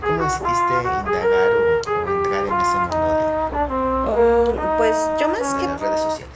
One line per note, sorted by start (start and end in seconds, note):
0.02 0.19 G#4
0.19 0.40 F#4
0.44 0.84 F4
0.84 1.04 F#4
1.06 1.21 G#4
1.21 1.83 A#4
1.86 2.06 G#4
2.06 2.47 G4
2.49 2.90 F4
2.90 3.52 D#4
3.53 3.68 D4
3.68 4.10 C4
4.15 4.56 A#3
4.57 5.38 D#4
5.38 5.79 C#4
5.79 6.19 D#4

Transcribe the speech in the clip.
¿Cómo decidiste indagar o, entrar en ese mundo de, um, pues yo más que, las redes sociales?